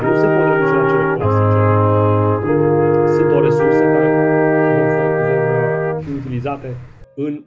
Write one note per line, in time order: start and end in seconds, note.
0.00 1.21 D#3
0.00 0.59 D#4
0.00 1.21 G4
0.00 1.20 A#4
0.59 1.20 C#4
1.20 2.41 G#2
1.20 2.41 C4
1.20 2.42 D#4
1.20 3.58 G#4
2.43 3.61 D3
2.43 6.04 A#3
2.43 3.63 F4
3.58 6.01 D#3
3.58 6.03 D#4
3.58 5.98 G4